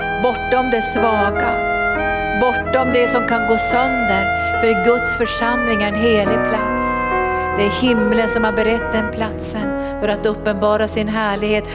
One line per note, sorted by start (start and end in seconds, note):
0.00 1.30 G5
1.34 1.98 F5
1.98 2.63 G5
2.65 3.29 E5
3.29 5.23 F5
5.23 5.88 D5
5.90 6.22 D#5
6.24 6.56 D5
6.56 7.85 C5
7.85 9.16 A#4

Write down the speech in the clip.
bortom det svaga, bortom det som kan gå sönder. För Guds församling är en helig plats. Det är himlen som har berett den platsen för att uppenbara sin härlighet.